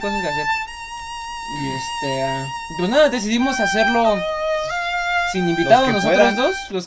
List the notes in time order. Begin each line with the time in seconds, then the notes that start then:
0.00 A5
0.67 A#5
3.38 G5
4.04 D#5
4.69 F5
5.34 G5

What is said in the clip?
cosas que hacer. Y este. ah, pues nada, decidimos hacerlo. Sin invitados nosotros puedan. dos. Los